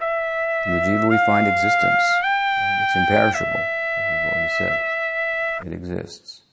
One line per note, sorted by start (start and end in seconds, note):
0.00 1.10 E5
1.10 2.22 F5
2.22 3.33 G5
3.33 5.60 E5